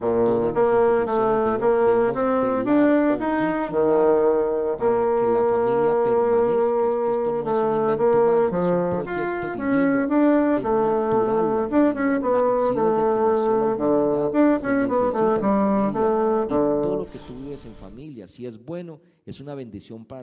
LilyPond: \new Staff \with { instrumentName = "bassoon" } { \time 4/4 \tempo 4 = 113 ais,4 ais4 a4 ais4 | c'4 d'4 dis'4 dis4~ | dis4 ais2.~ | ais2 a4 ais4 |
f4 f'4 cis'4 d'4 | a2 d'8 cis'8 b4 | a2 d4 d'8 cis'8 | b8 a8 g4 a4 d4 | }